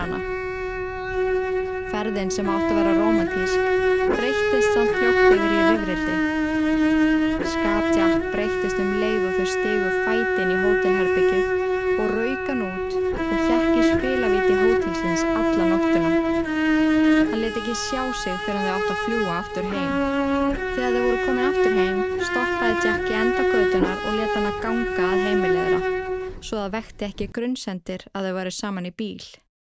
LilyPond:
\new Staff \with { instrumentName = "cello" } { \time 4/4 \tempo 4 = 73 fis'2. e'4 | fis'4 gis'4 fis'8 e'8 dis'4~ | dis'4 e'4 fis'2~ | fis'1 |
e'4 fis'4 e'2 | dis'4 gis'2. | cis'4 fis'2 f'4 | fis'4 gis'4 fis'2 | }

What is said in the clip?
hana. Ferðin sem átt að vera romantísk breyttist samt fljótt yfir í rifrildi. Skapjack breyttist um leið og þau stegu fætin í hótelherbyggið og raukan út og hjekk í spilavíti hótelsins alla nóttuna. Hann let ekki sjá sig fyrir að þau átt að fljúa aftur heim. Þegar þau voru komin aftur heim, stoppaði Jack í enda gödunar og leta hann að ganga að heimilegðra, svo það vekti ekki grunnsendir að þau varu saman í bíl.